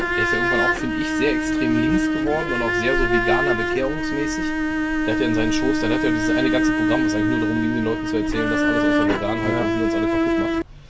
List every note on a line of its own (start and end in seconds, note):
0.00 0.76 F4
0.77 2.26 D#4
2.26 3.76 F4
3.76 8.32 D#4
8.34 9.10 D4
9.16 10.62 E4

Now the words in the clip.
Der ist ja irgendwann auch, finde ich, sehr extrem links geworden und auch sehr so veganer bekehrungsmäßig. Der hat ja in seinen Shows, der hat ja dieses eine ganze Programm, was eigentlich nur darum ging, den Leuten zu erzählen, dass alles außer vegan halt Ja. irgendwie uns alle kaputt macht.